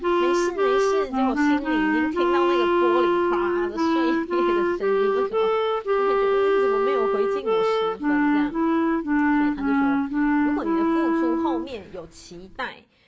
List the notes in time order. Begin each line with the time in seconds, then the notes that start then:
0.00 F4
0.54 G4
1.08 C4
1.33 D4
1.61 D#4
2.12 F4
3.73 E4
4.27 F4
4.79 G4
5.29 A4
5.85 G4
7.42 A4
7.99 D4
8.50 E4
9.02 D4
9.55 C#4
10.09 D4
10.61 E4